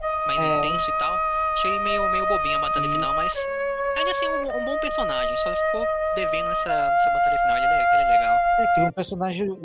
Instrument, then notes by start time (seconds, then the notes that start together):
flute
0.00 D#5
3.34 C#5
4.47 D#5
6.67 F5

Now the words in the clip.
mais É. intenso e tal. Achei meio, meio bobinha a batalha Isso. final, mas ainda assim um, bo- um bom personagem. Só ficou devendo nessa, nessa batalha final. Ele, é- ele é legal. É aquele um personagem